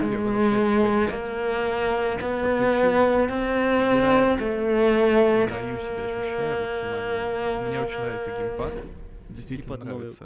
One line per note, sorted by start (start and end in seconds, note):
0.00 1.09 G#3
1.09 2.18 A#3
2.21 3.29 B3
3.29 4.38 C4
4.39 5.48 A3
5.48 8.76 A#3